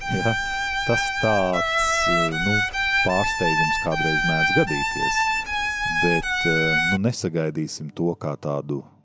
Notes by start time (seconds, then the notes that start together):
0.00 G5
1.52 E5
2.31 F#5
2.73 G5
3.09 A5
3.91 G5
4.66 A5
5.45 G#5
6.22 F#5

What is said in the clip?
Ja? Tas tāds nu, pārsteigums kādreiz mēdz gadīties, bet nu, nesagaidīsim to kā tādu